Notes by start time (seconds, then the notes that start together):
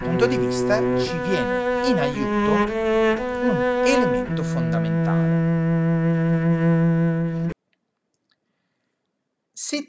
0.00 B2
1.07 B3
2.14 G#3
2.68 A3
3.17 B3
4.28 E3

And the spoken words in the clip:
punto di vista ci viene in aiuto un elemento fondamentale. Si